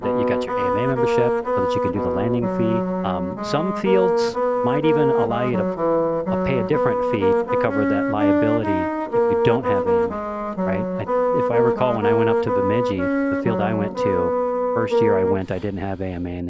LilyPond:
\new Staff \with { instrumentName = "bassoon" } { \time 4/4 \tempo 4 = 125 b,4 b4 ais4 b4 | b,4 fis2 gis4 | ais4 b4 ais4 gis8 fis8 | e4 fis4 b4 ais8 b8 |
cis'4 d'4 dis'4 ais4 | b8 ais8 gis4 fis4 b4 | ais8 gis8 ais4 b4 cis'4 | fis4 b2 ais4 | }